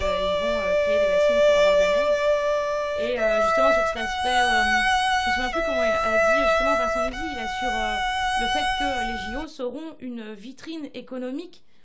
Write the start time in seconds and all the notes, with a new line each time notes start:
0.00 D5
3.17 E5
3.95 F#5
5.53 E5
7.12 F#5